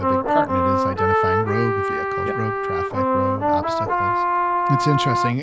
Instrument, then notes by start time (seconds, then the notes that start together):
trombone
0.00 C4
0.26 D4
0.47 C4
0.97 A4
1.46 G4
2.93 C4
3.39 D4
3.62 E4
3.89 F4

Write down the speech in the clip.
a big part in it, is identifying rogue vehicles, yep. rogue traffic, road obstacles. It's interesting.